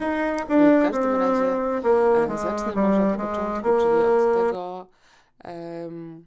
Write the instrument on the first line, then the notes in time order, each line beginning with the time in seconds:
bassoon
0.00 D#4
0.48 D4
0.91 C4
1.83 A#3
2.27 G#3
2.74 G3
3.17 G#3
3.62 A#3